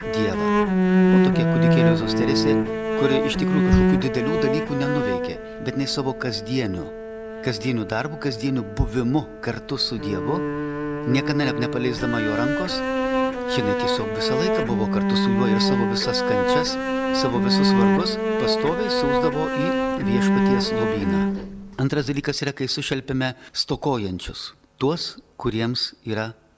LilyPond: \new Staff \with { instrumentName = "cello" } { \time 4/4 \tempo 4 = 90 a8 gis8 fis4 e4 a,4 | a4 fis4 a4 b4 | a1~ | a2. d4~ |
d2 d'4 c'4 | b4 a4 g2 | b4 c'4 g4 a4 | b4 c'4 g4 a8 g8 | }